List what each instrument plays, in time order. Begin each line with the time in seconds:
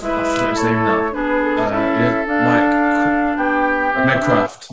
0.00 bassoon G#3, clarinet E4, oboe B4, flute E5
0.54 bassoon A3, oboe A4, flute C#5
1.11 bassoon B3, clarinet D4, oboe G#4, flute B4
1.41 flute A4
1.69 bassoon C#4, clarinet E4, oboe A4, flute E5
2.26 bassoon D4, clarinet D4, flute F5
3.36 bassoon B3, oboe G4, flute G5
3.93 bassoon C4, clarinet C4, flute E5
4.18 bassoon B3, clarinet D4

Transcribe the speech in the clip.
I forgot his name now. Uh, yeah, Mike Medcraft.